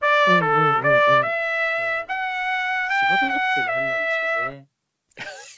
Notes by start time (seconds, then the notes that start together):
0.01 D5
0.41 A4
0.83 D5
1.23 E5
2.08 F#5
2.89 G5
3.29 F#5
3.68 E5